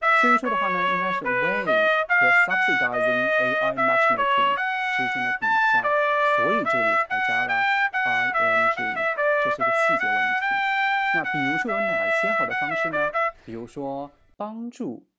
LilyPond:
\new Staff \with { instrumentName = "trumpet" } { \time 4/4 \tempo 4 = 144 e''4 cis''2 b'4 | dis''4 f''4 fis''4 dis''4~ | dis''4 e''4 cis''4 fis''4~ | fis''4 a''4 d''2 |
e''4 fis''4 g''4 fis''4 | e''4 fis''8 e''8 d''4 e''4 | fis''4 g''2 fis''4 | e''2 fis''8 e''8 d''8 e''8 | }